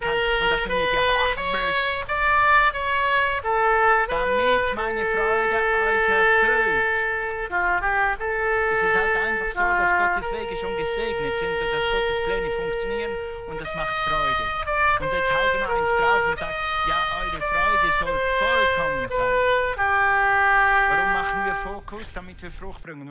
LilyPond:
\new Staff \with { instrumentName = "oboe" } { \time 4/4 \tempo 4 = 88 ais'4 b'4 cis''4 d''4 | cis''4 a'4 b'4 a'4~ | a'2. f'8 g'8 | a'2 f'4 ais'4~ |
ais'1 | dis''4. d''8 c''4 ais'4 | dis''4. d''4 c''4. | b'4 g'2. | }